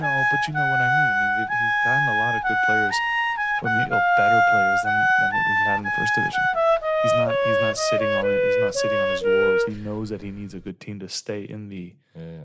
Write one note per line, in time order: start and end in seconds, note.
0.00 0.48 G#5
0.53 1.48 F#5
1.48 2.43 G#5
2.43 2.90 F#5
2.90 3.36 A#5
3.36 3.60 G#5
3.63 3.88 F#5
3.89 4.83 F5
4.83 5.31 F#5
5.31 5.79 A5
5.83 6.31 G#5
6.32 6.54 F#5
6.54 6.78 E5
6.81 7.26 D#5
7.26 7.75 C#5
7.76 7.99 D#5
7.99 8.22 C#5
8.22 8.71 B4
8.74 9.21 C#5
9.21 9.69 A#4